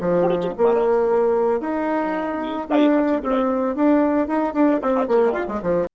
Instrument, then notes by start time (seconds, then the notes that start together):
bassoon
0.00 F3
0.57 A#3
1.60 D#4
2.68 D4
3.23 C4
3.75 D4
4.27 D#4
4.53 D4
4.82 C4
5.07 A#3
5.32 F4
5.48 G#3
5.62 F3